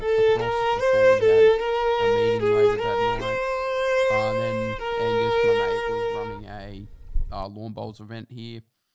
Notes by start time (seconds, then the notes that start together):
0.00 A4
0.40 A#4
0.80 C5
1.19 A4
1.59 A#4
2.39 G#4
2.78 A#4
3.20 C5
4.78 A#4